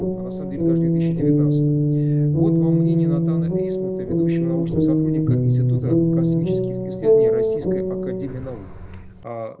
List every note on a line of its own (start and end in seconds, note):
0.00 0.57 F#3
0.57 1.16 E3
1.19 2.34 D3
2.34 3.49 E3
3.49 4.07 F#3
4.09 4.68 E3
4.73 5.26 D#3
5.26 5.84 B2
5.87 6.43 E3
6.43 7.02 F#3
7.02 7.60 A3
7.64 8.23 F#3